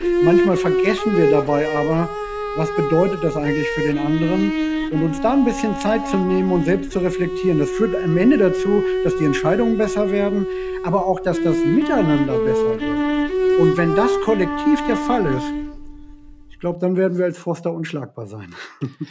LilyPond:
\new Staff \with { instrumentName = "viola" } { \time 4/4 \tempo 4 = 122 f'4 fis'4 gis'4 ais'4 | gis'2. ais'4 | dis'2 cis'2~ | cis'2 fis'2~ |
fis'1~ | fis'2. e'4 | d'4 a4 d'4 fis'4 | g'4 d'2. | }